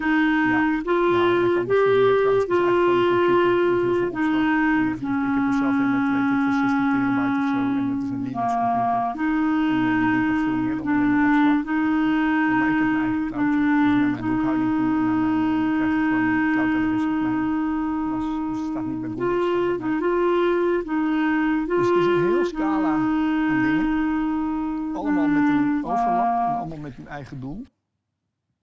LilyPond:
\new Staff \with { instrumentName = "clarinet" } { \time 4/4 \tempo 4 = 72 dis'4 f'4 g'4 f'4~ | f'4 dis'4 cis'2~ | cis'2 ais4 dis'4~ | dis'4 d'4 dis'2 |
d'4 dis'2.~ | dis'2. f'8. dis'16 | f'4 dis'4 f'4 dis'4~ | dis'2 d'4 ais4 | }